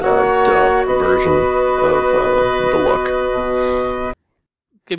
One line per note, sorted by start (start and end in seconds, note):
0.00 0.85 A#3
0.00 4.11 F#4
0.00 0.86 C#5
0.00 0.83 F#5
0.85 3.31 B3
0.85 4.14 B4
0.85 4.14 D#5
3.32 4.14 B2